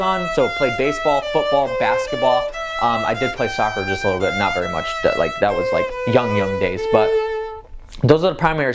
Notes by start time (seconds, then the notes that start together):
0.00 E5
0.38 F5
0.83 E5
1.22 D5
1.66 C5
2.07 D5
2.53 E5
3.14 F5
3.37 G5
4.20 F5
4.61 E5
5.49 C5
5.90 B4
6.76 A4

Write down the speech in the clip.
on, so played baseball, football, basketball, um, I did play soccer just a little bit, not very much. That, like that was like young, young days, but those are the primary